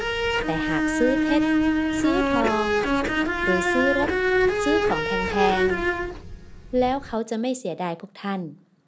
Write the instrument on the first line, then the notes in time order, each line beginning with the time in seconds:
cello
0.00 A#4
0.41 D#4
2.04 C#4
2.48 G#4
2.84 C#4
3.07 D#4
3.26 F4
4.10 F#4
4.48 G#4
4.90 A#4
5.30 G#4
5.52 F#4
5.69 F4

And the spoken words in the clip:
แต่หากซื้อเพชรซื้อทองหรือซื้อรถซื้อของแพงๆ แล้วเขาจะไม่เสียดายพวกท่าน